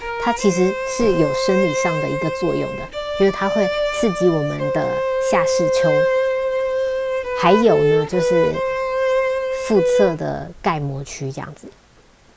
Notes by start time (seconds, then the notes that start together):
0.00 A#4
0.39 C5
2.92 D5
4.58 C5
7.23 B4
7.66 A4
8.12 B4
8.53 C5
9.74 B4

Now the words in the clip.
它其实是有生理上的一个作用的，就是它会刺激我们的下视丘，还有呢，就是腹侧的盖膜区这样子。